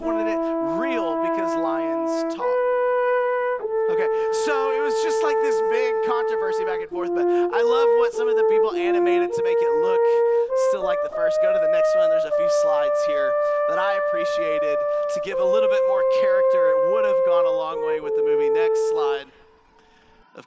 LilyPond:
\new Staff \with { instrumentName = "horn" } { \time 4/4 \tempo 4 = 100 e'1 | b'2 a'2~ | a'2.~ a'8 f'8~ | f'8 ais'4 a'4 f'4 ais'8~ |
ais'4. c''8 d''8 dis''4.~ | dis''8 d''2.~ d''8~ | d''4. c''2~ c''8~ | c''4. ais'8 a'2 | }